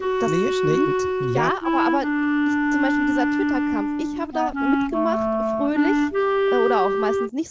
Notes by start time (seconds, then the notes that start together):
0.00 F#4
1.61 E4
2.00 D4
4.31 B3
4.52 C#4
4.89 A3
5.71 D4
6.11 G4